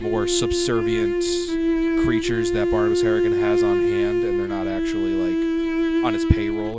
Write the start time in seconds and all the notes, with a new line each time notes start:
0.00 F4
1.48 E4
2.23 F4
4.48 E4